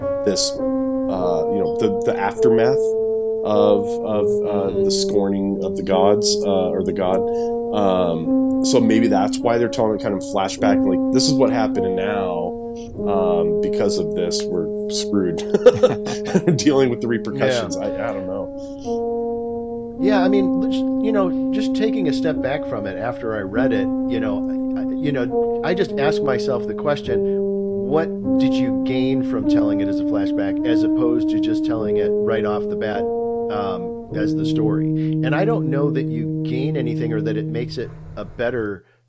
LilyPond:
\new Staff \with { instrumentName = "tuba" } { \time 4/4 \tempo 4 = 51 cis'8 c'8 ais4 a4 ais8 gis8 | g4 gis4 ais4 c'4 | cis'4 c'4 ais4 gis4~ | gis2. cis'4 |
ais4 c'2 cis'4 | c'4. ais8 gis4 g4 | c'4 d'4 dis'4 gis4 | ais4 dis2. | }